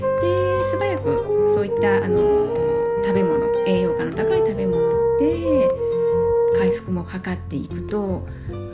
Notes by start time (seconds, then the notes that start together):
0.01 C5
1.03 A#4
1.25 G#4
1.68 A#4
2.05 G#4
2.46 A#4
4.15 A4
4.54 A#4
5.41 C5
5.77 A#4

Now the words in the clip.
で素早くそういったあの食べ物栄養価の高い食べ物で回復も図っていくと